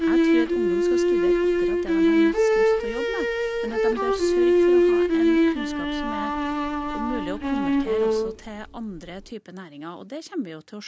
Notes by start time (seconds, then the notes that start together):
0.00 E4
0.47 F4
1.87 E4
2.33 A4
2.79 A#4
3.72 A4
3.96 G4
4.19 F4
5.09 E4
5.55 D4
7.40 C#4
7.85 A3